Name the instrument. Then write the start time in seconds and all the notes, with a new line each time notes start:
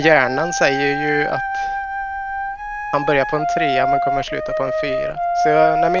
flute
0.00 G5
2.56 G#5
3.38 F5
4.26 D#5
5.14 F5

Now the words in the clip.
hjärnan säger ju att han börjar på en trea men kommer sluta på en fyra. Så jag, nej, men